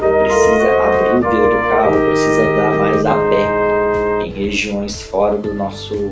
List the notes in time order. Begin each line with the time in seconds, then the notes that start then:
0.00 G3 D#4 A#4 D#5
0.28 A3 F4
0.59 F#4 C5
1.21 A#3 F4 A#4 D5
1.82 D#3 G4 D#5
3.06 G#3 D#4 G#4 C5